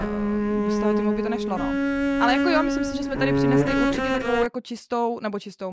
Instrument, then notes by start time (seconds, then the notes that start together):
cello
0.00 G#3
1.56 C#4
3.16 C#3
3.67 C#4
3.96 C4
4.21 A#3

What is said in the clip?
uh, z toho týmu by to nešlo, no. Ale jako jo, myslím si, že jsme tady přinesli určitě takovou jako čistou, nebo čistou,